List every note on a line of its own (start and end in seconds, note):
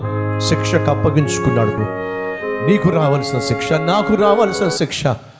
0.00 1.20 G#2
0.00 1.20 C4
0.00 1.19 D#4
0.00 1.17 G#4
1.17 1.80 F3
1.17 2.39 C#4
1.17 1.79 G#4
1.17 1.77 C#5
1.77 2.40 F#3
1.77 2.38 A#4
1.77 2.97 D#5
2.38 2.99 G#3
2.38 2.99 C4
2.38 4.18 G#4
2.99 4.19 C#4
2.99 4.77 C#4
2.99 4.19 F5
4.19 4.49 A3
4.19 4.50 A4
4.19 4.77 F#5
4.49 4.77 G#3
4.49 4.77 B4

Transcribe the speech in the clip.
శిక్షకు అప్పగించుకున్నాడు. నీకు రావాల్సిన శిక్ష నాకు రావాల్సిన శిక్ష